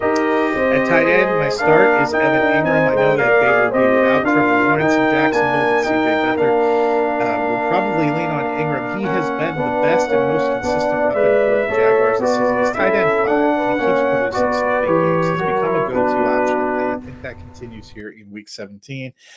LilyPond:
<<
  \new Staff \with { instrumentName = "trumpet" } { \time 4/4 \tempo 4 = 113 dis''2. f''4 | g''4 gis''8 g''8 f''4 dis''4 | f''4 g''4 gis''4 g''4 | f''1~ |
f''4 fis''2.~ | fis''4 e''2 d''4 | e''4 fis''2 d''4 | cis''2 b'2 | }
  \new Staff \with { instrumentName = "horn" } { \time 4/4 ais'4 c''2 ais'4~ | ais'4 c''4 d''4 c''4 | ais'1~ | ais'1~ |
ais'2 b'4 cis''4 | d''2 cis''4 b'4 | a'4. b'8 cis''4 b'4~ | b'4 ais'4 fis'2 | }
  \new Staff \with { instrumentName = "trombone" } { \time 4/4 g'2 gis'4 d'4 | dis'2 ais'8 gis'8 g'4 | f'4 dis'4 d'4 dis'4 | d'1~ |
d'4 cis'4 d'4 cis'4 | d'4 b'4 a'4 fis'4 | e'4 d'4 cis'4 fis'4 | g'4 fis'8 e'8 d'2 | }
  \new Staff \with { instrumentName = "tuba" } { \time 4/4 dis'4 c'4 gis4 ais4 | dis'8 d'8 c'8 gis8 ais4 c'4 | d'4 dis'4 ais4 dis'4 | ais1~ |
ais2 b4 ais4 | b4 gis4 a4 b4 | cis'4 d'4 ais4 b4 | e4 fis4 b2 | }
>>